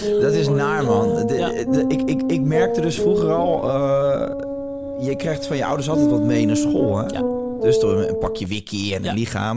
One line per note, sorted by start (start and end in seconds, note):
0.00 0.83 G#3
0.83 1.66 A#3
1.66 2.50 C4
2.52 2.94 A#3
2.96 3.36 G#3
3.36 5.90 C#4
5.92 6.76 D4
6.78 7.17 C#4
7.17 7.59 B3
7.59 8.44 A3